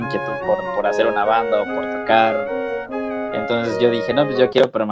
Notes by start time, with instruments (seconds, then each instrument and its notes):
0.00 tuba C#3, trombone F4, horn C#5, trumpet G#5
0.39 tuba F#3, trombone F#4, trumpet A#5
0.64 trombone F4
0.81 tuba G#3, trombone D#4, horn C5, trumpet G#5
1.23 tuba A#3, trombone A#4, horn C#5, trumpet F#5
1.64 tuba C4, trombone G#4, horn D#5
2.05 tuba C#4, horn C#5, trumpet F5
2.45 tuba C4, trombone A#4, trumpet F#5
2.68 tuba A#3
2.86 tuba C4, trombone G#4, horn D#5, trumpet G#5
3.10 trumpet F#5
3.31 tuba C#4, trumpet F5
3.49 trombone A#4, horn C#5
3.63 tuba F#3, trombone B4, trumpet D#5
3.72 trombone A#4
4.09 tuba G#3, trombone G#4, horn C5
4.34 trombone F#4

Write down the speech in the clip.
inquietud por, por hacer una banda o por tocar. Entonces yo dije, no, pues yo quiero,